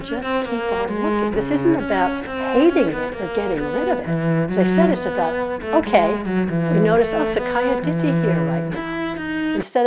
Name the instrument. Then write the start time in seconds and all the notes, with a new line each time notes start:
cello
0.00 C#4
0.22 C4
0.45 A#3
0.88 G#3
1.34 C#3
1.79 C#4
2.26 C4
2.69 C#4
2.91 B3
3.12 A#3
3.59 B3
4.06 E3
4.48 F#3
4.93 B3
5.61 A3
5.84 G#3
6.25 F#3
6.49 E3
6.98 A3
7.37 B3
7.82 E3
8.75 E4
9.16 D#4